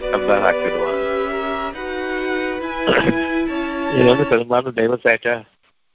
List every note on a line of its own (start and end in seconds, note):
0.00 0.88 B3
0.00 0.42 F#4
0.00 1.30 B4
0.00 0.85 D5
0.42 1.72 G4
0.85 1.73 C#4
0.85 1.72 E5
1.30 1.74 A#4
1.73 2.60 D#4
1.73 2.60 F#4
1.73 3.48 B4
1.73 2.61 F#5
2.60 4.33 E4
2.60 3.47 E4
2.60 3.46 G#5
3.46 4.33 C#4
3.46 4.33 C#5
3.46 4.33 A5